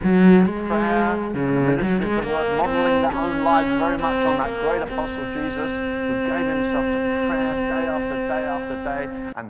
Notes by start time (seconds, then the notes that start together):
0.03 F#3
0.45 G#3
1.34 C#3
1.81 F#3
2.02 G#3
2.22 A#3
2.64 C4
3.12 C#4
3.99 C4
4.42 A#3
4.90 C4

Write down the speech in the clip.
to prayer and the ministry of the word, modeling their own lives very much on that great apostle Jesus who gave himself to prayer day after day after day and